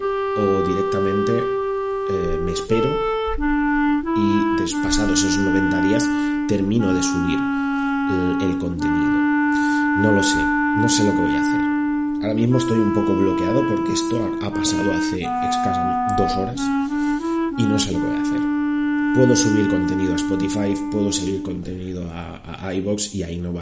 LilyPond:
\new Staff \with { instrumentName = "clarinet" } { \time 4/4 \tempo 4 = 89 g'1 | a'4 d'4 e'4 d'4~ | d'2 cis'2~ | cis'4 d'2.~ |
d'2~ d'8 e'4.~ | e'4. dis'4 b4.~ | b8 cis'8 d'8 e'8 cis'8 d'4.~ | d'1 | }